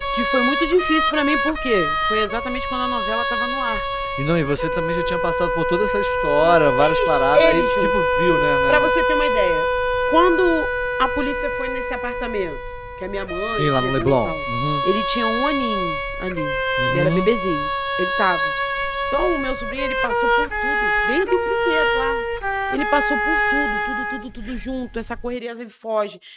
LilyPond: \new Staff \with { instrumentName = "oboe" } { \time 4/4 \tempo 4 = 79 cis''4 dis''8 cis''8 dis''4 cis''4~ | cis''2 b'2~ | b'1~ | b'1~ |
b'4. dis''4 cis''4.~ | cis''4. c''4 cis''4.~ | cis''2 c''8 ais'8 gis'4 | ais'4. g'8 gis'2 | }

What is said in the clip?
que foi muito difícil pra mim, por quê? Foi exatamente quando a novela estava no ar. E não, e você também já tinha passado por toda essa história, várias eles- paradas. aí, eles, Ju, tipo, viu, né? né, Pra né? você ter uma ideia, quando a polícia foi nesse apartamento, que a minha mãe. Sim, lá no Leblon. tal, Uhum. Ele tinha um aninho ali. Ele era Uhum. bebezinho. Ele tava. Então, o meu sobrinho, ele passou por tudo. Desde o primeiro lá. Ele passou por tudo, tudo, tudo, tudo junto. Essa correria, ele foge.